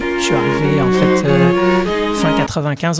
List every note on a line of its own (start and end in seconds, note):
0.00 0.29 A#3
0.00 0.91 C#4
0.00 0.60 F4
0.00 0.90 A#4
0.29 0.60 G#3
0.62 1.24 F#3
0.62 1.23 F#4
0.91 1.22 D#4
0.91 1.23 C5
1.23 1.54 F3
1.23 1.87 F4
1.23 1.54 G#4
1.23 1.85 C#5
1.54 1.85 F#3
1.54 1.84 A#4
1.84 2.47 G#3
1.84 2.16 D#4
1.84 2.15 G#4
1.84 2.47 D#5
2.16 2.47 C#4
2.16 2.47 A#4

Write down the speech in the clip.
Je suis arrivé en fait euh, fin 95